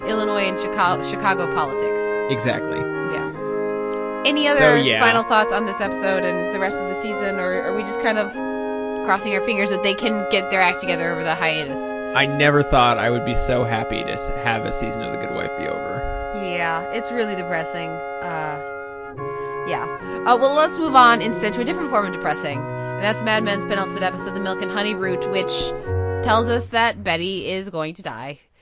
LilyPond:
<<
  \new Staff \with { instrumentName = "trumpet" } { \time 4/4 \tempo 4 = 72 gis'4. ais'8 c''4 ais'4 | gis'2 cis''4 dis''4 | f''4 fis''4 gis''2 | f''4 fis''4 gis''4 f''4~ |
f''1~ | f''2. cis''4 | ais'4 b'4 ais'4 b'4 | cis''4 ais'4 gis'4 fis'4 | }
  \new Staff \with { instrumentName = "horn" } { \time 4/4 dis'4 f'8 g'8 gis'4 g'4 | dis'2 ais'4 gis'4~ | gis'4 ais'4 gis'4 c''4 | cis''2 dis''4 cis''4~ |
cis''1~ | cis''2. gis'4 | fis'1 | gis'4 fis'4. f'8 cis'4 | }
  \new Staff \with { instrumentName = "trombone" } { \time 4/4 c'4 cis'4 dis'4. cis'8 | c'2 f'4 dis'4 | cis'8 c'16 cis'4~ cis'16 dis'4 gis'4~ | gis'4 ais'4 gis'2~ |
gis'1~ | gis'2. f'4 | cis'4 dis'4 cis'4 dis'4 | cis'2 b4 ais4 | }
  \new Staff \with { instrumentName = "tuba" } { \time 4/4 gis4 cis4 gis4 dis4 | gis2 ais4 c'4 | cis'4 ais4 c'4 gis4 | cis'4 c'8 ais8 c'4 cis'4~ |
cis'1~ | cis'2. cis4 | fis4 dis8 f8 fis4 b,4 | f4 fis4 cis4 fis,4 | }
>>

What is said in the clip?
Illinois and Chicago, Chicago politics. Exactly. Yeah. Any other yeah. final thoughts on this episode and the rest of the season, or are we just kind of crossing our fingers that they can get their act together over the hiatus? I never thought I would be so happy to have a season of The Good Wife be over. Yeah, it's really depressing. Uh, yeah. Uh, well, let's move on instead to a different form of depressing, and that's Mad Men's penultimate episode, The Milk and Honey Route, which tells us that Betty is going to die,